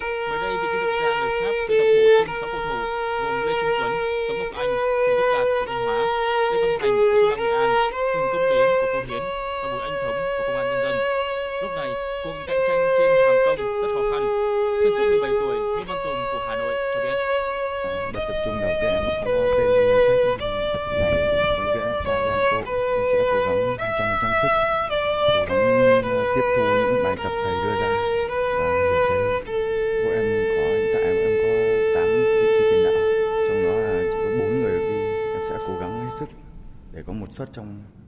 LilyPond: \new Staff \with { instrumentName = "violin" } { \time 4/4 \tempo 4 = 53 ais'4. a'8 ais'2 | b'4 ais'4 gis'8 ais'8 c''4 | cis''2. c''4 | gis'2 cis''2 |
dis''4 b'4 d''4. cis''8 | b'4 e''4 d''8 c''8 b'4 | ais'4 b'4 a'2~ | a'1 | }